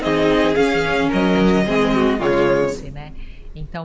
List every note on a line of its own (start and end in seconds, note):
0.00 0.55 C4
0.00 0.55 D#4
0.00 1.08 G#4
0.00 0.55 D#5
0.55 1.65 C#4
0.55 1.11 C#4
0.55 1.09 F5
1.08 1.66 F#3
1.08 1.63 A#4
1.08 2.21 D#5
1.66 2.19 G#3
1.66 2.21 C4
1.66 1.93 G#4
1.94 2.18 F#4
2.18 2.74 C#3
2.18 2.75 G#3
2.18 2.73 F4
2.18 2.76 C#5